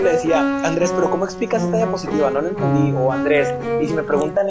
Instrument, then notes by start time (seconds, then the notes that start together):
double bass
0.00 B3
0.28 C#4
0.79 F#3
1.55 F3
1.80 F#3
2.09 G#3
2.59 C#3
3.09 C#4
3.35 B3
3.62 A#3
3.87 G#3
4.12 F#3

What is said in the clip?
le decía, Andrés, pero ¿cómo explicas esta diapositiva? No lo entendí. O Andrés, y si me preguntan